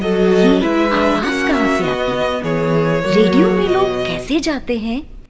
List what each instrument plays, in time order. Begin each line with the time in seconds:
0.00 cello F#3, viola F#4, violin A4 D#5
0.60 cello G#3, viola E4, violin B4 E5
0.91 viola D4
1.19 viola C#4, violin F#4 F#5
1.25 cello A#3
1.53 violin E5
1.79 viola B3, cello B3, violin D#5
2.42 cello E3, violin G#4 C#5
3.03 cello F#3, viola A#3, violin F#4
3.63 cello B2, viola F#3, violin D#5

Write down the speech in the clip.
ये आवाज़ कहाँ से आती है? रेडियो में लोग कैसे जाते हैं